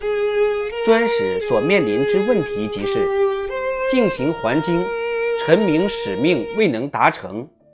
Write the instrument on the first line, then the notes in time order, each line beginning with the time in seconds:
violin
0.00 G#4
0.70 A#4
1.40 G#4
2.81 G4
3.49 C5
4.17 A#4